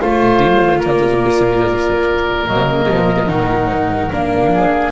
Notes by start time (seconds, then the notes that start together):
0.00 A3 F4 C5 F5
0.79 A#3 A#4 D5
2.47 F#3 A#3 D#5
2.88 F3
3.27 D#3 D#4 F#5
4.11 A#3 D4 F5
4.53 G#4